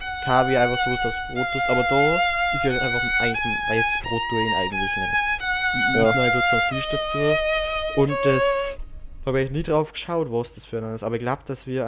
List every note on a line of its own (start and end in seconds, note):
0.00 1.35 F#5
1.35 2.69 F5
2.69 3.34 F#5
3.34 4.01 G#5
4.04 4.71 A#5
4.71 5.39 G#5
5.39 6.04 F#5
6.04 6.71 F5
6.71 8.06 D#5
8.08 8.76 C#5